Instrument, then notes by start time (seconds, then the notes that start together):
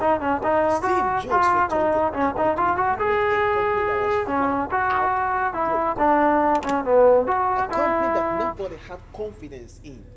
trombone
0.00 D#4
0.20 C#4
0.43 D#4
0.81 F#4
1.30 F4
1.69 D#4
2.13 C#4
2.37 D#4
2.57 F4
2.76 F#4
2.98 G#4
4.26 C#4
4.71 F#4
5.53 E4
5.98 D4
6.63 C#4
6.84 B3
7.26 F#4
7.70 E4